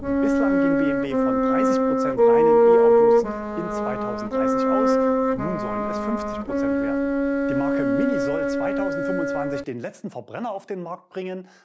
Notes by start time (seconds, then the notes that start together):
0.00 C#4
1.09 C4
2.16 A#3
3.22 G#3
4.30 C4
5.37 G#3
6.46 C#4